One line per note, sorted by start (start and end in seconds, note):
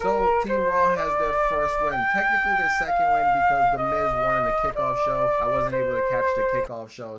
0.00 0.45 A#4
0.48 0.95 C5
0.95 1.90 D5
1.90 2.86 G5
2.86 3.76 F5
3.76 4.71 D#5
4.74 5.70 D5
5.71 6.66 C5